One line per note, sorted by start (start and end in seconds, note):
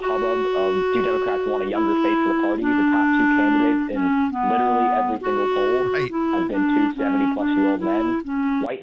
0.00 1.72 F#4
1.72 2.59 E4
2.59 3.90 D4
3.91 4.30 C#4
4.30 5.17 B3
5.21 6.08 F#4
6.09 6.49 E4
6.49 6.93 D4
6.93 7.36 C#4
7.36 7.78 D4
7.78 8.21 E4
8.24 8.66 C#4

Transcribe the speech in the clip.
hubbub of do Democrats want a younger face for the party? The top two candidates in literally every single poll right. have been two 70 plus year old men, white